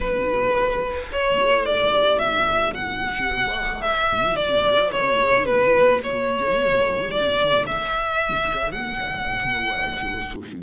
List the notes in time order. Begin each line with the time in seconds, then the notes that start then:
0.00 B4
1.12 C#5
1.65 D5
2.18 E5
2.74 F#5
3.81 E5
4.36 D5
4.91 C#5
5.45 B4
6.03 C#5
7.10 D5
7.66 E5
8.71 F#5